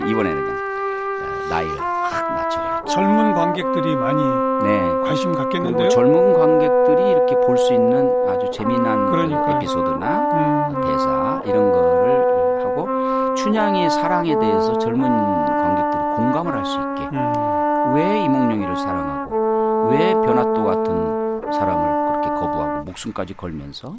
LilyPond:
\new Staff \with { instrumentName = "trombone" } { \time 4/4 \tempo 4 = 84 g'2~ g'8 f'8 e'4 | d'4 c'2. | b1 | c'4 d'8 c'8 d'4 c'4 |
b2 c'4 d'4 | a4 d'2 cis'4 | d'2 cis'4 a4~ | a2 d'2 | }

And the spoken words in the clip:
이번에는 그냥 나이를 확 낮춰버렸죠. 젊은 관객들이 많이 네. 관심 갖겠는데요. 그리고 젊은 관객들이 이렇게 볼수 있는 아주 재미난 그 에피소드나 음. 대사 이런 거를 하고 춘향의 사랑에 대해서 젊은 관객들이 공감을 할수 있게 음. 왜 이몽룡이를 사랑하고 왜 변화도 같은 사람을 그렇게 거부하고 목숨까지 걸면서